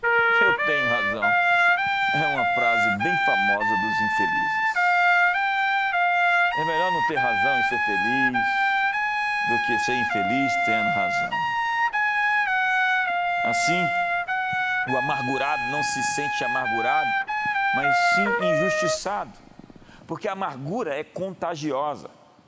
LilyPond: \new Staff \with { instrumentName = "trumpet" } { \time 4/4 \tempo 4 = 101 ais'4 d''4 f''4 g''4 | f''4 g''4 a''2 | f''4 g''4 f''4 ais''4 | g''4 gis''4 g''4 gis''4~ |
gis''4 f''2 ais''4 | gis''4 fis''4 f''2 | fis''4 gis''2. | g''4 gis''8 g''8 f''8. ais'16 dis''4 | }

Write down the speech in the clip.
eu tenho razão. É uma frase bem famosa dos infelizes. É melhor não ter razão e ser feliz do que ser infeliz tendo razão. Assim, o amargurado não se sente amargurado, mas sim injustiçado, porque a amargura é contagiosa.